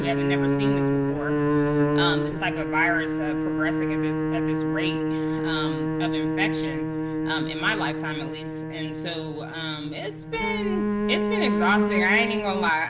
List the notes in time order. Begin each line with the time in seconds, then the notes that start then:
0.00 C#3
1.15 D3
2.33 D#3
10.39 G#3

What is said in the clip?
We haven't never seen this before. Um, this type of virus uh, progressing at this at this rate um, of infection um, in my lifetime at least. And so um, it's been it's been exhausting. I ain't even gonna lie.